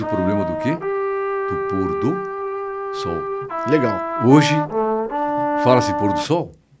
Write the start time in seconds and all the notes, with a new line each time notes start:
0.01 D#4
0.80 G4
3.49 E4
4.29 D4
4.70 A3
5.09 D4